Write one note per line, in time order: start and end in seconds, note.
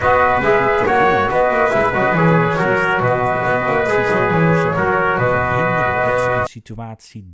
0.00 0.40 B3
0.00 0.43 F#4
0.00 0.86 B4
0.00 0.41 D#5
0.40 0.83 G#3
0.40 0.86 G#4
0.40 0.86 E5
0.85 1.29 A#3
0.85 1.71 F#4
0.85 1.29 C#5
0.85 1.30 F#5
1.30 1.50 B3
1.30 2.57 B4
1.30 1.70 D#5
1.50 1.72 A#3
1.70 1.94 G#3
1.70 1.92 E4
1.70 1.92 E5
1.93 2.13 F#3
1.93 2.15 F#4
1.93 2.14 D#5
2.13 2.56 E3
2.13 2.57 G#4
2.13 3.01 C#5
2.57 2.99 F#3
2.57 3.87 F#4
2.57 3.01 A#4
2.99 3.43 B2
2.99 4.75 B4
2.99 4.31 D#5
3.44 3.66 B3
3.66 3.87 A#3
3.87 4.08 G#3
3.87 4.75 G#4
4.11 4.30 F#3
4.30 4.74 E3
4.30 5.18 C#5
4.76 5.18 F#3
4.76 6.47 F#4
4.76 5.18 A#4
5.18 6.04 B2
5.18 6.47 B4
5.18 6.47 D#5
6.04 6.47 B3